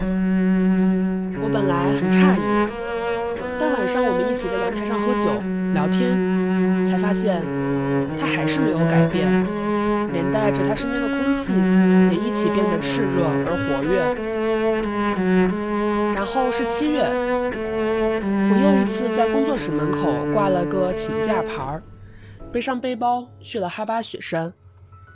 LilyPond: \new Staff \with { instrumentName = "cello" } { \time 4/4 \tempo 4 = 89 fis2 cis4 fis8 gis8 | ais4 b4. ais8 gis4 | fis2. cis4 | dis4 e8 fis8 gis4 cis4 |
cis'4 fis4 gis4 cis4 | cis'8 b8 a4 gis8 fis8 gis4 | ais4 b4 a4 g4 | a4 d2 a4 | }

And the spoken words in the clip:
我本来很诧异，但晚上我们一起在阳台上喝酒聊天，才发现她还是没有改变。连带着他身边的空气也一起变得炽热而活跃。然后是七月，我又一次在工作室门口挂了个请假牌儿，背上背包去了哈巴雪山。